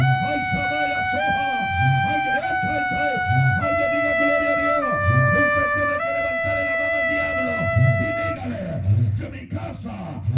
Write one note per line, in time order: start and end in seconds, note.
0.00 1.19 F#5
1.19 2.39 G5
2.42 3.61 F#5
3.61 4.81 E5
4.81 5.98 D5
5.98 8.38 E5